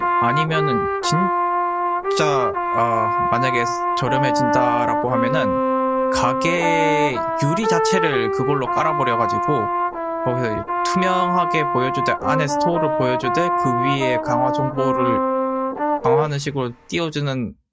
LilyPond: \new Staff \with { instrumentName = "trombone" } { \time 4/4 \tempo 4 = 118 f'4 g'4 f'2 | g'4 f'2. | d'2 c'2~ | c'4 d'4 e'4 a'4 |
g'4 f'2~ f'8 e'8~ | e'4 f'2. | c'8 d'8 dis'4 f'4. dis'8 | d'4 c'2 d'8 ais8 | }